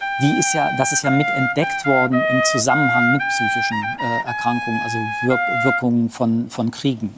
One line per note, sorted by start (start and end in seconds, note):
0.00 1.03 G5
1.03 1.56 F5
1.61 1.83 G5
1.83 2.10 F5
2.11 2.65 D#5
2.69 3.19 F5
3.19 3.71 G5
3.71 3.82 A#5
3.82 3.96 G5
3.98 4.24 A#5
4.26 5.29 G#5
5.29 5.82 F5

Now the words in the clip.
Die ist ja, das ist ja mit entdeckt worden im Zusammenhang mit psychischen äh, Erkrankungen, also Wirk Wirkungen von, von Kriegen.